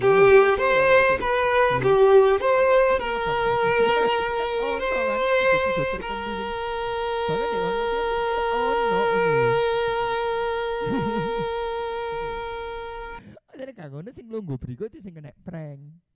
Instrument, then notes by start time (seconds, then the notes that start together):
violin
0.01 G4
0.58 C5
1.21 B4
1.82 G4
2.40 C5
2.99 A#4
4.79 C5
6.01 A#4